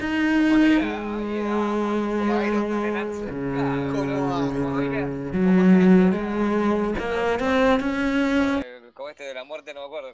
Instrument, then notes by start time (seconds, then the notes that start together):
cello
0.00 D#4
0.81 G#3
3.29 C#3
5.32 F#3
6.12 G#3
6.98 A#3
7.39 C4
7.79 C#4